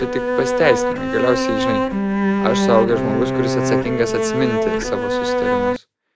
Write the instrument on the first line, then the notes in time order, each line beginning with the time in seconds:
cello
0.00 B3
0.96 C4
1.91 G3
2.90 C3
3.84 A3
4.82 B3